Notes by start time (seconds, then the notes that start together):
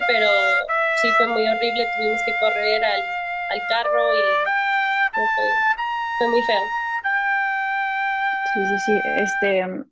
0.00 F5
0.68 E5
1.26 F5
3.82 D5
4.45 G5
5.12 A5
5.77 A#5
7.03 G5